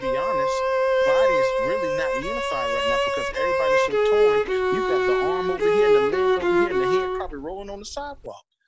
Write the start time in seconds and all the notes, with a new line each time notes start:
0.00 C5
2.22 C#5
3.34 C5
3.90 G#4
4.47 F#4
5.59 G#4
6.12 F#4
6.41 F4
6.70 F#4